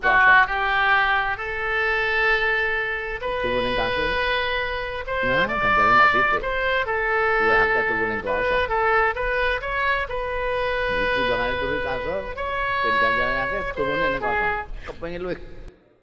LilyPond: \new Staff \with { instrumentName = "oboe" } { \time 4/4 \tempo 4 = 131 fis'4 g'2 a'4~ | a'2. b'4~ | b'2. c''4 | d''2 c''4 a'4~ |
a'2 b'4 a'4 | b'4 cis''4 b'2~ | b'2. cis''4~ | cis''2 c''4 gis'4 | }